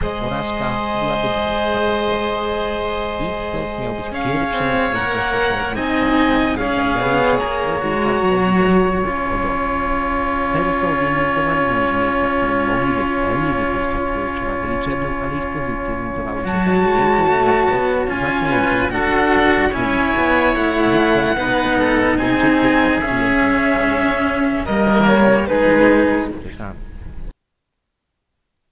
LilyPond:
<<
  \new Staff \with { instrumentName = "violin" } { \time 4/4 \tempo 4 = 73 dis''1~ | dis''4 f''4 fis''4 gis''4 | f''4 ais''2 gis''4~ | gis''1~ |
gis''1 | a''2 gis''4 fis''4 | gis''4 fis''2 gis''4 | e''2 dis''8 cis''8 b'4 | }
  \new Staff \with { instrumentName = "oboe" } { \time 4/4 c''1~ | c''4 cis''2 dis''4 | cis''1~ | cis''1~ |
cis''1~ | cis''2~ cis''8 b'8 a'4 | cis''2 b'8 a'8 gis'4~ | gis'2 ais'4 gis'4 | }
  \new Staff \with { instrumentName = "cello" } { \time 4/4 gis'1~ | gis'2 ais'4 dis'4 | gis'4. fis'4. f'4~ | f'1~ |
f'1 | fis'2 f'4 fis'4 | e'2 dis'2 | cis'2 ais4 dis'4 | }
  \new Staff \with { instrumentName = "cello" } { \time 4/4 gis1~ | gis4 cis'8 c'8 ais4 c'4 | cis'8 b8 ais8 gis8 fis4 cis'4~ | cis'1~ |
cis'1 | fis8 gis8 a8 b8 cis'4 d'4 | cis'8 b8 a4 b4 c'4 | cis'2 g4 gis4 | }
>>